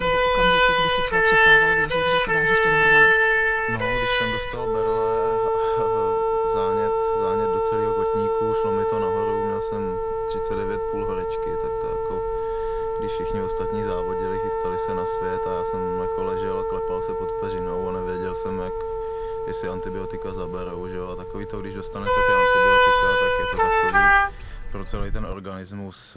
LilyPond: \new Staff \with { instrumentName = "oboe" } { \time 4/4 \tempo 4 = 79 b'4. a'4 b'8 a'4~ | a'4 b'4 a'2~ | a'1~ | a'1~ |
a'1~ | a'1~ | a'1~ | a'4 b'2 a'8 g'8 | }